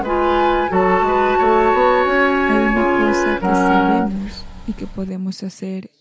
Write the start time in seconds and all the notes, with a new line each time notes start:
0.00 G#3 F4 B4 G#5
0.68 F#3 F#4 A4 A5
1.01 G#3 B4
1.38 A3 C#5
1.73 B3
2.04 C#4 G#5
2.72 C#3 F4
3.06 B4
3.40 F#3 C#4 A#4 F#5